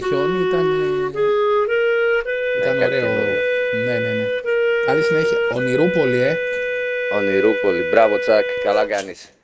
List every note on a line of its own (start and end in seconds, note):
0.00 1.11 F#4
1.13 1.67 G#4
1.67 2.22 A#4
2.24 4.44 B4
4.44 5.55 A#4
5.56 8.89 B4